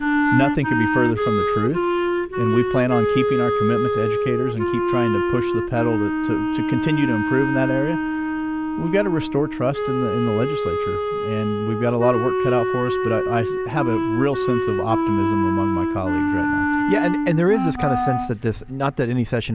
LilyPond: \new Staff \with { instrumentName = "clarinet" } { \time 4/4 \tempo 4 = 105 d'4 dis'4 gis'4 f'4 | fis'4 gis'2. | f'2 dis'2~ | dis'1~ |
dis'4 gis'2.~ | gis'4 fis'2. | e'4 fis'4 e'2 | d'2~ d'8 c'8 b4 | }